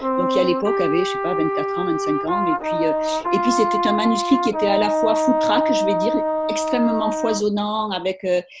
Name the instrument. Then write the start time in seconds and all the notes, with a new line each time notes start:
trombone
0.00 C4
0.65 G4
2.28 F4
2.61 D#4
3.23 F4
4.52 D#4